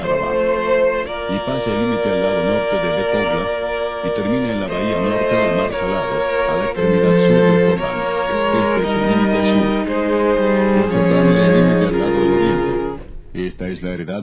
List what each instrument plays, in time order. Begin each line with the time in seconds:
0.00 cello A3, viola F4, violin C5
1.05 cello A#3, violin A#4 D5
4.66 cello A3, violin C5 D#5
5.71 cello A#3, violin A#4 C#5
6.75 cello F3, violin A4 C5
7.77 cello A#3, violin A#4 C#5
8.31 cello G#3
8.82 cello G3, viola D#4, violin D#5
9.85 cello G#3, violin G#4 C5
10.37 cello G3
10.87 cello F3, viola C#4, violin C#5
11.42 viola D#4
11.90 cello C#3, viola F4, violin A#4